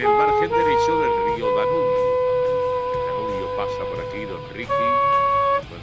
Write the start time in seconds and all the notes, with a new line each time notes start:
0.01 G#4
0.49 A#4
1.39 B4
4.67 C#5